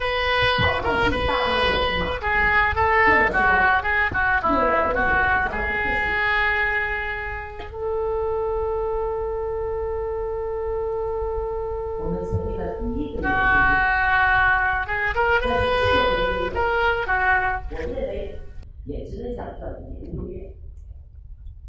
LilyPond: \new Staff \with { instrumentName = "oboe" } { \time 4/4 \tempo 4 = 109 b'4. ais'8 b'2 | gis'4 a'4 fis'4 gis'8 fis'8 | e'4 fis'4 gis'2~ | gis'2 a'2~ |
a'1~ | a'1 | fis'2. gis'8 ais'8 | b'2 ais'4 fis'4 | }